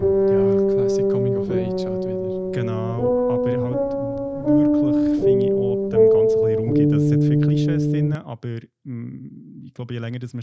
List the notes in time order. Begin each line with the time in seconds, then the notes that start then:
0.00 G3
1.48 F#3
2.98 B3
3.70 C#4
4.44 D4
5.20 G3
5.92 A3
6.67 D3